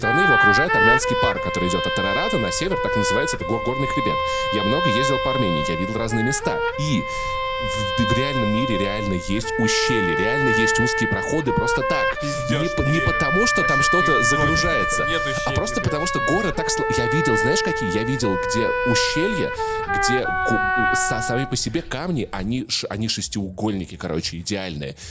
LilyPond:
\new Staff \with { instrumentName = "oboe" } { \time 4/4 \tempo 4 = 89 g'4 a'8 b'8 c''2 | b'4 c''2.~ | c''4 gis'8 ais'8 c''2~ | c''2 a'2~ |
a'4 ais'8 c''8 d''2~ | d''2.~ d''8 cis''8~ | cis''8 a'2~ a'8 b'4~ | b'4 a'8 g'8 fis'2 | }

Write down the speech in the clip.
стороны его окружает армянский парк, который идет от Тарарата на север, так называется, это гор горный хребет. Я много ездил по Армении, я видел разные места. И в, в реальном мире реально есть ущелья, реально есть узкие проходы просто так. Пиздёшь, не, не не потому, что там Вообще, что-то ты загружается. Нет а ущелий, просто блядь. потому, что горы так... сл- Я видел, знаешь, какие? Я видел, где ущелья, где гу- са- сами по себе камни, они, ш- они шестиугольники, короче, идеальные.